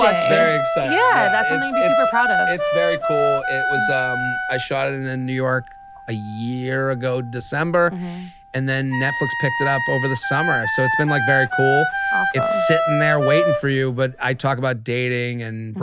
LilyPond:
\new Staff \with { instrumentName = "clarinet" } { \time 4/4 \tempo 4 = 141 e''2 fis''2 | e''4 fis''4 d''4 e''4 | fis''2. g''4~ | g''1~ |
g''1~ | g''4 ais''2. | g''4 a''4 g''4 fis''4 | g''4 e''2 d''4 | }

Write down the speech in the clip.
watched very exciting. Yeah, that's something to be super proud of. It's very cool. It was um I shot it in New York a year ago, December. Mm-hmm. And then Netflix picked it up over the summer. So it's been like very cool. Awesome. It's sitting there waiting for you. But I talk about dating and Mm-hmm.